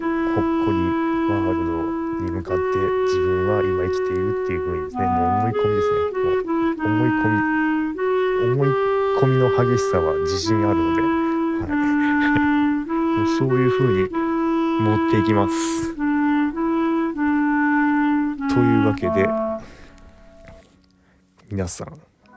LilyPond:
\new Staff \with { instrumentName = "clarinet" } { \time 4/4 \tempo 4 = 98 e'1 | fis'1 | b4 gis'4 fis'8 e'8 dis'4~ | dis'4 fis'4 g'2~ |
g'4 e'2 d'4~ | d'4 e'4 fis'4 e'4~ | e'2 d'4 e'4 | d'2 cis'4 a4 | }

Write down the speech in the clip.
ほっこりワールドに向かって自分は今生きているっていう風にですね。もう思い込みですね。もう思い込み。思い込みの激しさは自信あるので。はい。もうそういう風に持っていきます。というわけで皆さん